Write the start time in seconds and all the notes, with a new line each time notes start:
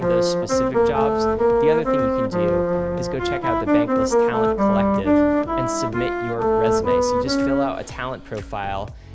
0.00 F3
0.48 C4
0.73 A#3
0.92 A3
1.37 A#3
1.83 C4
2.31 F3
3.17 F4
3.42 E4
3.66 D4
3.86 C4
4.10 A#3
4.31 A3
4.57 G3
5.04 D4
5.46 E4
5.92 F4
6.37 A3
6.83 B3
7.24 C#4